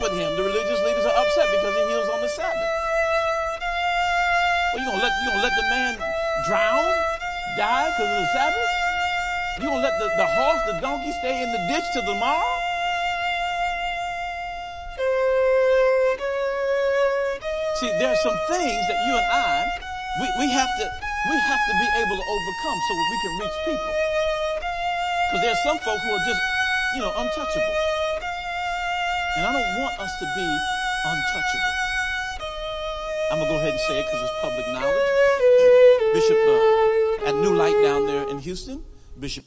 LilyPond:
\new Staff \with { instrumentName = "violin" } { \time 4/4 \tempo 4 = 50 d''2 e''4 f''4 | g''4 e''4 f''2 | e''4 f''2.~ | f''8 c''4 cis''4 dis''4 f''8~ |
f''8 fis''4 gis''4 ais''4 dis''8~ | dis''8 f''4 fis''4 dis''4 f''8~ | f''4 fis''2 dis''4~ | dis''4 cis''8 b'8 a'4 gis'4 | }